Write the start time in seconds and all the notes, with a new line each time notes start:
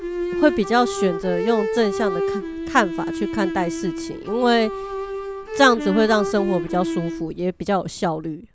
0.00 F4
0.61 G4
1.23 A4
1.80 G4
2.40 E4
4.25 G4
5.46 A4
5.76 D4
6.06 G4
6.35 F4
6.68 E4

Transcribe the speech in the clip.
会比较选择用正向的看看法去看待事情，因为这样子会让生活比较舒服，也比较有效率。